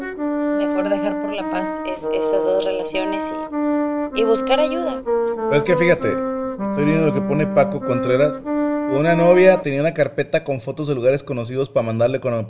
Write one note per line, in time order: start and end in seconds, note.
0.00 0.15 F#4
0.16 1.38 D4
1.38 1.99 D#4
2.00 2.91 D#3
2.91 3.50 D#4
3.50 4.10 D4
4.10 5.02 C4
5.05 5.35 A#3
5.35 5.65 A3
5.65 5.95 B3
5.99 6.57 C4
6.57 7.79 G3
7.79 8.40 C4
8.44 9.02 D4
9.02 9.63 D#4